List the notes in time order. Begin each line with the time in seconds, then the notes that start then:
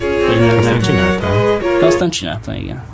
0.00 C#4 F4 G#4 C#5
0.21 C4
0.39 A#3 A#4
0.59 G#3
0.79 F#3 A#4 C#5 F#5
1.20 G#3 G#4 B4 D#5
1.60 A#3 F4 A#4 C#5
1.79 G#4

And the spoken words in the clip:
Vagy ne, Aztán nem. csináltál. Aztán csináltam, igen.